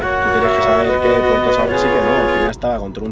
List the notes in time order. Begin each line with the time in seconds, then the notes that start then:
0.00 A#3 F#4 C#5 F#5
0.42 E5
0.84 B3 B4 D#5
1.66 F4 G#4 C#5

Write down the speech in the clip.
tú tienes que saber qué puertas abres y qué no, al final estaba contra un